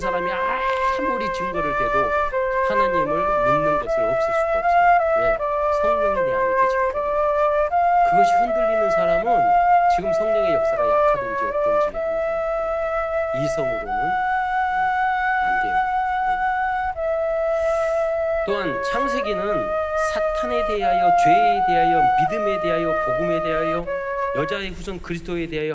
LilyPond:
\new Staff \with { instrumentName = "flute" } { \time 4/4 \tempo 4 = 78 c''2 d''4 c''4 | d''4 e''4 f''8 e''8 d''4 | c''4 d''4 f''4 e''4 | f''4 e''4 d''8 cis''8 d''8 e''8~ |
e''2 fis''2~ | fis''2 e''2 | cis''4 dis''2 f''4 | fis''4 dis''2 cis''4 | }